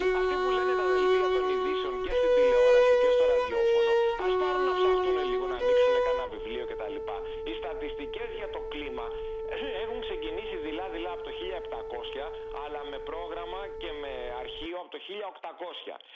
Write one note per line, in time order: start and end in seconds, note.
0.00 2.09 F#4
2.11 3.49 B4
3.49 4.19 A#4
4.19 5.58 F#4
5.59 6.29 B4
6.29 14.66 A4